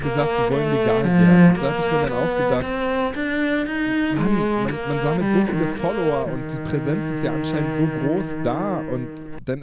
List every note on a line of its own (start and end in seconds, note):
0.01 0.52 A#3
0.52 1.04 A3
1.04 1.55 F3
1.55 2.07 A#3
2.08 2.60 B3
2.61 3.13 C4
3.14 3.66 D4
3.66 4.16 D#4
4.16 4.69 G#3
4.70 5.20 A#3
5.20 5.46 G3
5.51 5.76 D#3
5.76 6.25 A#3
6.25 9.38 D#3